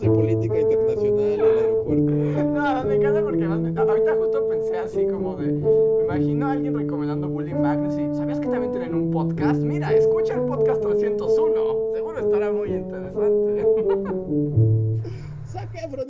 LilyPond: \new Staff \with { instrumentName = "tuba" } { \time 4/4 \tempo 4 = 128 a,4 a4 gis4 a4 | d4 d'4 gis4 e4 | a2~ a8 g8 fis8 d8 | a4 d2. |
d'2 b4 e4 | d4 a4 b8 a8 gis4 | a2 gis4 fis4 | gis4 a8 g8 fis8 d8 a,4 | }